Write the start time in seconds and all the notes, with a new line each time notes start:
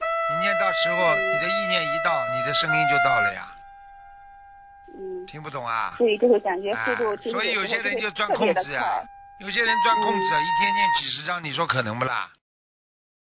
0.01 E5
2.67 F5
3.33 G5
9.66 A#5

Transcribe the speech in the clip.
你念到时候，嗯你的意念一到，你的声音就到了呀，嗯，听不懂啊？所以就会感觉速度所以有些人就钻空子啊快，有些人钻空子，一天念几十张，你说可能不啦？